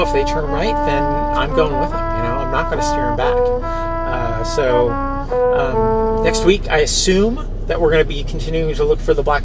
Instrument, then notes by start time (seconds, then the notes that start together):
trombone
0.00 D4
0.42 C#4
0.63 D4
1.48 C4
1.70 D4
1.90 E4
2.76 D4
3.19 B3
3.61 E4
4.67 D4
4.85 C#4
5.29 B3
5.70 A3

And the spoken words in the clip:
If they turn right, then I'm going with them. You know, I'm not going to steer them back. Uh, so um, next week, I assume that we're going to be continuing to look for the black